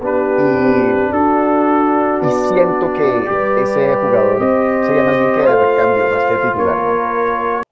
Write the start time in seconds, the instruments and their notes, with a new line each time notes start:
0.00 tuba B3, trombone D4, horn G4, trumpet B4
0.55 tuba C4
1.11 tuba D4, horn F#4, trumpet A4
2.20 tuba B3, trumpet D5
3.25 tuba G3, trombone G4, horn B4
4.39 tuba C4, horn C5, trumpet D#5
5.45 tuba A3, trombone F4, trumpet F5
6.57 tuba A#3, horn A#4, trumpet C#5